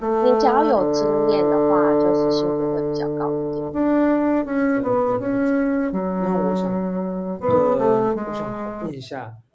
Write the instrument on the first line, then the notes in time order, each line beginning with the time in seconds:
bassoon
0.00 A3
0.75 D3
3.72 D4
4.45 C#4
4.82 B3
5.19 C#4
5.92 F#3
7.39 B3
7.78 A3
8.14 G#3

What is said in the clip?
你只要有经验的话，就是薪水会比较高一点。OK OK，了解。那我想，呃，我想问一下。